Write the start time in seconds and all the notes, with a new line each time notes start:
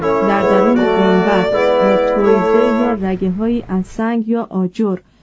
0.00 A3 C#4 E4 C#5
0.39 G#3 B3
0.74 F#3 A3 F#4 D5
1.50 G#3 B3 E4
2.23 A3 C#5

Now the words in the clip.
در درون گنبد با تویزه یا رگه از سنگ یا آجر